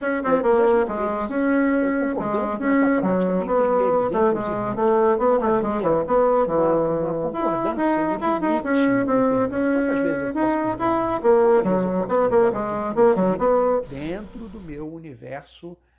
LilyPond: \new Staff \with { instrumentName = "bassoon" } { \time 4/4 \tempo 4 = 139 cis'8 c'8 ais4 gis4 cis'4~ | cis'4 gis4 cis'4 fis4 | b4. a8 gis4 a4 | b8 a8 gis8 e8 b4 e4~ |
e4 e'4 dis'4 e'8 dis'8 | cis'4 c'4 cis'2 | dis'4 e'4 ais4 fis4 | b8 ais8 gis4 ais8 fis8 b4 | }